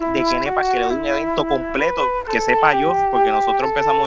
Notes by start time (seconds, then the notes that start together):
0.00 E4
0.44 F#4
0.89 E4
1.78 B4
2.27 A4
2.71 G4
3.60 A4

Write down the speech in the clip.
de Kenepas que le doy un evento completo, que sepa yo, porque nosotros empezamos